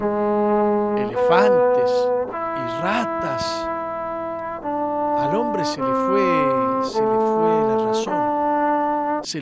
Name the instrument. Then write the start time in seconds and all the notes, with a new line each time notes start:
trombone
0.00 G#3
1.12 B3
2.32 E4
4.62 D4
5.77 C4
6.91 A3
8.08 D4